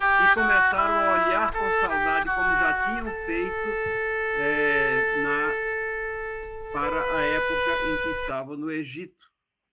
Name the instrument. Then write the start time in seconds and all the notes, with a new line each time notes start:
oboe
0.00 G4
0.36 F#4
0.76 E4
1.53 A4
1.88 G4
2.25 F#4
3.05 A4
6.81 B4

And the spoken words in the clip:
e começaram a olhar com saudade, como já tinham feito é, na para a época em que estavam no Egito.